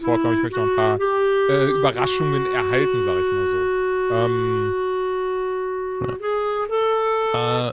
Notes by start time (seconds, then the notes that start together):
0.00 E4
0.50 F#4
0.97 G4
1.93 F#4
6.19 G#4
6.68 A4